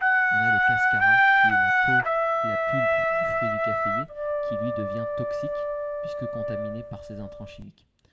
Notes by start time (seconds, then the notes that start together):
0.00 F#5
1.00 G5
1.51 F#5
2.04 E5
4.07 D5